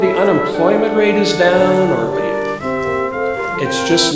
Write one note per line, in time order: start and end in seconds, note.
0.00 0.52 C#4
0.00 0.54 E4
0.00 2.06 A4
0.00 0.52 E5
0.52 1.56 D4
0.52 2.60 D4
0.52 2.08 F#5
1.57 2.07 D3
2.06 2.59 G3
2.06 2.58 A#4
2.06 2.59 D5
2.59 3.38 C4
2.59 2.85 C4
2.59 3.11 G4
2.59 3.11 E5
2.85 3.10 A#3
3.11 3.35 A3
3.11 3.35 C5
3.11 3.63 F5
3.35 3.48 G3
3.35 3.89 F4
3.35 3.48 A#4
3.50 3.63 F3
3.50 3.62 A4
3.62 4.11 C4
3.62 4.11 A#4
3.62 4.11 G5
3.90 4.11 E4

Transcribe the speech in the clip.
the unemployment rate is down, or it's just